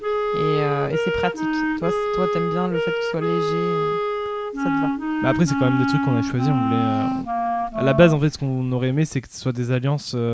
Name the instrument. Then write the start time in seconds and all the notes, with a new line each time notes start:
clarinet
0.00 G#4
0.90 A#4
1.34 D#4
1.79 G#4
2.69 A#4
3.18 G#4
4.52 C#4
4.97 D#4
5.43 C#4
6.35 C4
7.24 A#3
7.71 A3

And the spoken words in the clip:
Et, et c'est pratique. Toi, toi, t'aimes bien le fait que ce soit léger, ça te va. Bah après, c'est quand même des trucs qu'on a choisis. On voulait. on- À la base, en fait, ce qu'on aurait aimé, c'est que ce soit des alliances